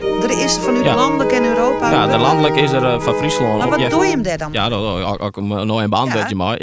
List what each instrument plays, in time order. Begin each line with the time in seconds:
0.00 tuba G3, saxophone D#4, flute A#4, violin D#5
0.28 tuba F3, flute G#4
0.60 tuba G3, flute A#4, violin C#5
0.91 tuba D#3
1.18 tuba G#3, flute G#4, violin B4
1.79 tuba D#3, flute G4, violin A#4
2.98 tuba G#3, flute G#4, violin B4
3.59 tuba C#3, saxophone E4, violin A#4
3.89 tuba D#3, saxophone D#4, flute G4